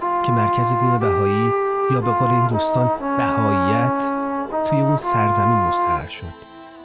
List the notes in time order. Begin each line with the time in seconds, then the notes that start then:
0.00 F4
1.00 G4
2.01 F4
2.52 D#4
2.99 C#4
4.51 D#4
5.02 F4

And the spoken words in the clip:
که مرکز دین بهایی یا به قول این دوستان بهاییت توی اون سرزمین مستقر شد.